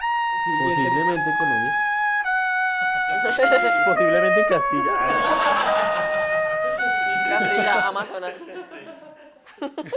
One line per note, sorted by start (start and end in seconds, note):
0.00 1.13 A#5
1.14 2.24 G#5
2.24 3.37 F#5
3.41 3.96 F5
3.96 4.50 D#5
4.50 5.63 C#5
5.65 6.77 D#5
6.77 7.88 F#5